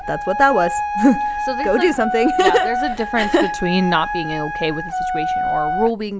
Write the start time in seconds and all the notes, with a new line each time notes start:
0.00 G#5
1.95 F#5
2.96 G#5
4.90 F#5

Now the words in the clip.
that's what that was." so Go do something. yeah there's a difference between not being okay with a situation or a rule being